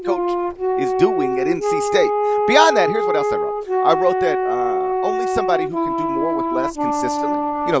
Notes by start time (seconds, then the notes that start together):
0.00 F4
0.55 F#4
1.58 G#4
3.63 F#4
5.68 E4
6.72 D4